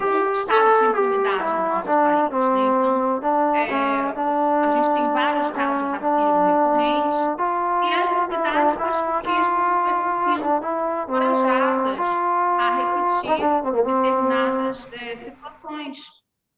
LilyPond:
\new Staff \with { instrumentName = "trombone" } { \time 4/4 \tempo 4 = 130 g'4 a'4 g'4 e'4 | d'4 c'2 d'4 | cis'4 d'2. | cis'4 d'2. |
f'2 e'8 d'8 e'4 | f'2~ f'8 d'8 e'4 | c'2 f'2~ | f'8. dis'16 d'8 c'16 ais16 c'2 | }